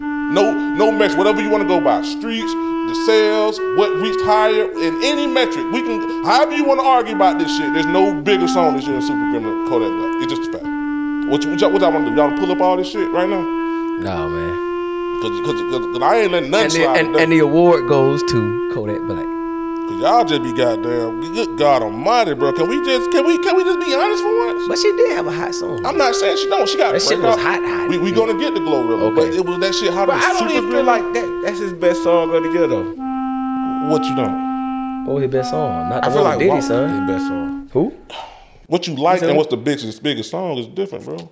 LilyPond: \new Staff \with { instrumentName = "clarinet" } { \time 4/4 \tempo 4 = 51 d'2 e'4 fis'4 | e'2 d'4 c'8 d'8 | e'4 d'2 e'4 | f'2 e'4 f'4 |
e'2. f'4~ | f'2 g'4 f'4 | e'4 f'2 e'4 | c'2 b4 cis'4 | }